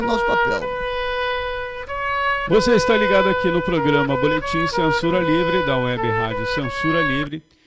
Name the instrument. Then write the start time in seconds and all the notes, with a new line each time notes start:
oboe
0.00 A#4
0.60 B4
1.87 C#5
2.50 B4
3.76 A#4
4.09 B4
4.41 C#5
4.72 A#4
5.02 B4
5.96 A4
6.29 B4
6.62 C#5